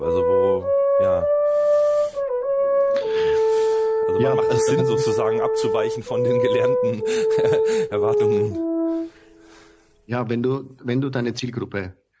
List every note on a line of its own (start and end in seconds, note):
0.00 0.61 B4
0.61 1.20 C#5
1.20 2.10 D5
2.13 2.28 C#5
2.28 2.42 B4
2.42 3.01 C#5
3.01 6.04 A4
6.06 6.97 B4
6.98 7.89 A4
7.90 8.50 G#4
8.50 9.10 E4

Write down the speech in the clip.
Also wo, ja. Also ja, macht es Sinn, sozusagen abzuweichen von den gelernten Erwartungen. Ja, wenn du, wenn du deine Zielgruppe